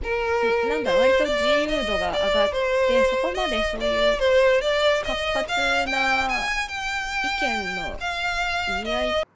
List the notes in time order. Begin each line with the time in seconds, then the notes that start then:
0.03 A#4
0.84 C5
1.25 D5
1.68 D#5
2.13 D5
2.52 C5
3.34 D#5
3.80 D5
4.19 C5
4.61 D5
5.04 D#5
5.48 F5
5.86 G5
6.28 G#5
6.68 G5
8.00 F5
8.85 D#5